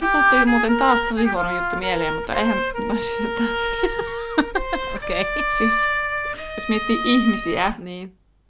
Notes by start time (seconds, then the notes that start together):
0.00 G4
0.46 G#4
0.67 A#4
1.16 G#4
1.24 G4
1.36 F4
1.81 A#4
2.31 C5
2.74 A#4
4.54 C5
5.01 D5
6.36 D#5